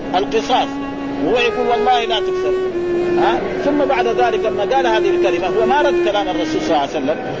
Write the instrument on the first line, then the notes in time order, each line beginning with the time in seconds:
viola
0.00 C#4
1.34 G#4
2.02 F#4
2.72 F4
3.41 F#4
4.74 F4
5.44 F#4
5.77 F4
6.12 D#4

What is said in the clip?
القصاص وهو يقول والله لا تكسر. ها؟ ثم بعد ذلك لما قال هذه الكلمة هو ما رد كلام الرسول صلى الله عليه وسلم